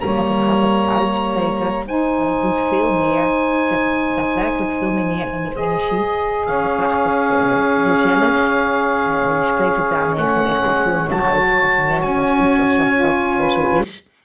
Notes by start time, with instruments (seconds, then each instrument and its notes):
0.00 double bass G3, saxophone A#3 C#5, oboe A#5
1.85 double bass G#3, saxophone D#4 C5, oboe G#5
5.54 saxophone G#4, oboe D#5
6.46 double bass C#4, saxophone C#5, oboe F5
10.15 double bass A3, saxophone C#4, oboe F#5
10.64 double bass G#3
11.08 double bass F#3, saxophone F#4, oboe A5
12.01 double bass C#4, oboe G#5
12.94 saxophone F4
13.38 saxophone B4